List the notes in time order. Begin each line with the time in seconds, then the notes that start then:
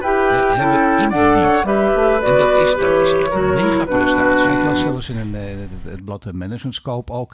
0.00 E4 G4 B4 G5
0.56 C#4 E4 A4
1.09 D4 A4 D5 F#5
1.41 C#5
1.63 G3 G4 B4 E5
1.95 A3
2.21 B3 F#4 D5
2.74 E3 G4 C#5
3.30 F#3 F#4 A#4
3.58 E4
3.85 B2 D4 F#4 B4